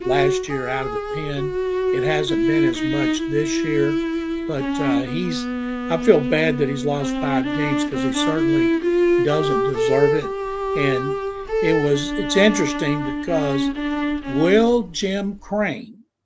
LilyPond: \new Staff \with { instrumentName = "viola" } { \time 4/4 \tempo 4 = 131 fis'4 gis'2 fis'4~ | fis'4 e'4 dis'4 e'4~ | e'2 cis'4 b4~ | b2.~ b16 c'8.~ |
c'16 d'4 c'8 d'8 e'4 f'8.~ | f'16 g'4 a'4 g'4.~ g'16~ | g'4 a'4 d'2~ | d'4 cis'4 d'4 cis'4 | }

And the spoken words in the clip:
Last year out of the pen, it hasn't been as much this year, but uh, he's. I feel bad that he's lost five games because he certainly doesn't deserve it. And it was. It's interesting because will Jim Crane